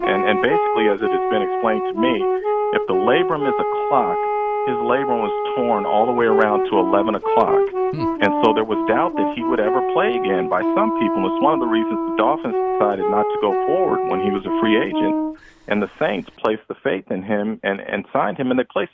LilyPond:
\new Staff \with { instrumentName = "saxophone" } { \time 4/4 \tempo 4 = 125 fis'4 gis'4 fis'2 | e'8 fis'8 gis'4 fis'4 gis'4~ | gis'1~ | gis'4 g'8 fis'8 e'4 a'8 g'8 |
fis'8 e'8 d'4 e'4 d'8 e'8 | fis'2 e'2~ | e'2 fis'4 gis'4 | fis'2 e'4 dis'4 | }